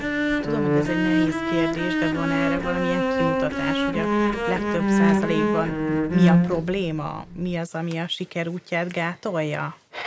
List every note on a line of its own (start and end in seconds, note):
0.00 0.43 D4
0.44 0.85 D3
0.85 1.29 D#4
1.30 1.74 E4
1.77 2.15 D#4
2.15 2.58 C#4
2.63 3.50 C4
3.51 3.93 C#4
3.93 4.33 G#3
4.33 4.55 A#3
4.57 4.78 G#3
4.78 5.21 G3
5.21 5.64 G#3
5.68 6.09 D#3
6.09 6.53 F3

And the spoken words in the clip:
Tudom, hogy ez egy nehéz kérdés, de van erre valamilyen kimutatás, hogy a legtöbb százalékban mi a probléma, mi az, ami a siker útját gátolja?